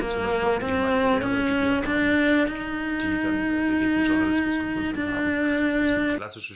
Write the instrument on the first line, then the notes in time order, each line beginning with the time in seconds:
cello
0.00 A#3
0.60 C4
1.21 C#4
1.85 D4
2.47 D#4
4.95 D4